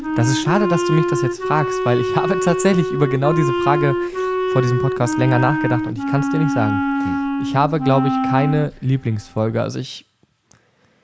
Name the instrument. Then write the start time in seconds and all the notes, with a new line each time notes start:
clarinet
0.00 D#4
0.44 F4
1.37 F#4
3.19 F4
4.11 F#4
5.00 D#4
5.95 C#4
7.76 C4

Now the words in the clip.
Das ist schade, dass du mich das jetzt fragst, weil ich habe tatsächlich über genau diese Frage vor diesem Podcast länger nachgedacht und ich kann es dir nicht sagen. Ich habe, glaube ich, keine Lieblingsfolge. Also ich